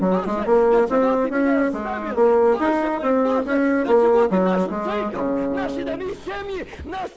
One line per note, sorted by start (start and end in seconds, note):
0.00 0.21 F#3
0.26 0.45 G#3
0.45 0.88 A#3
0.89 1.29 C4
1.29 1.72 C#4
1.72 2.15 G#3
2.15 2.57 A#3
2.59 3.02 D#4
3.02 3.44 C4
3.45 3.87 C#4
3.87 4.29 A#3
4.30 4.69 F#3
4.69 5.12 G#3
5.14 5.99 C#3